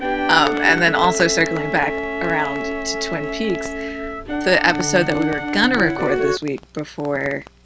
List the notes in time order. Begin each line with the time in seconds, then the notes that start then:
0.00 B3 D4 G4 G5
0.42 A3 A4 F#5
0.63 G3
0.83 A3 C#4 E5
4.27 D4 F#5
4.69 D3
5.10 D4
5.75 C#4 E4
5.96 B3 F#4 D5
6.16 A3 C#5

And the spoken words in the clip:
um, and then also circling back around to Twin Peaks, the episode that we were gonna record this week before